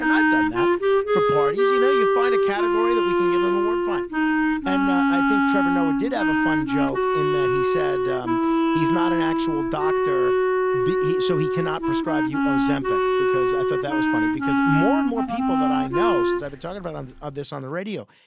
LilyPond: \new Staff \with { instrumentName = "clarinet" } { \time 4/4 \tempo 4 = 117 dis'4 f'8 g'8 gis'4 g'4~ | g'4 f'2. | dis'4 cis'2. | dis'4 cis'8 fis'2~ fis'8 |
e'2. fis'4~ | fis'2. e'8 dis'8 | cis'4 fis'2 dis'4 | cis'4. c'16 ais16 c'4 f'4 | }